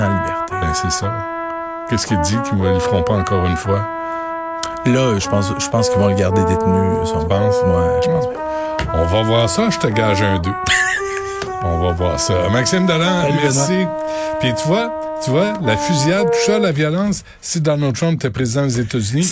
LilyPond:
\new Staff \with { instrumentName = "trombone" } { \time 4/4 \tempo 4 = 115 e'4 fis'4 e'2 | d'8 cis'8 b4 fis'4 e'4~ | e'2 cis'4 b4 | a2 b2 |
dis'4 e'2 d'4 | fis'4 g'4 fis'4 e'4~ | e'4 d'4 dis'2~ | dis'2 d'4 ais4 | }